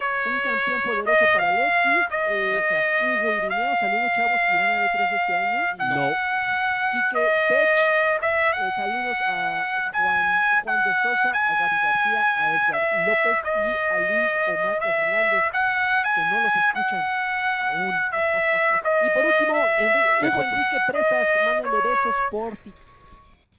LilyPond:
\new Staff \with { instrumentName = "trumpet" } { \time 4/4 \tempo 4 = 86 cis''4. dis''8 f''4 dis''4~ | dis''4 f''2.~ | f''16 fis''2 dis''4. e''16~ | e''16 fis''2 gis''4 fis''8.~ |
fis''16 gis''2 e''4 dis''8.~ | dis''4~ dis''16 e''4 fis''8. gis''4 | fis''2 e''4 dis''4 | e''4 fis''4 dis''4 cis''4 | }